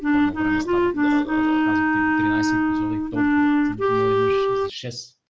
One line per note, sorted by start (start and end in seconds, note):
0.00 0.31 D4
0.32 0.63 D#4
0.64 0.93 F4
0.93 1.24 D4
1.25 3.12 D#4
3.12 3.74 D4
3.78 4.70 G4